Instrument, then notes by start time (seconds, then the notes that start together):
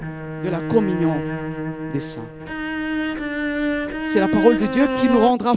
cello
0.00 D#3
2.46 D#4
3.18 D4
3.91 D#4
4.60 C4